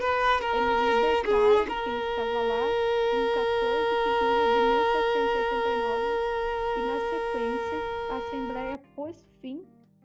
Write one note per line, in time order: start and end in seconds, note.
0.00 0.41 B4
0.41 1.24 A#4
1.25 1.66 G#4
1.68 8.75 A#4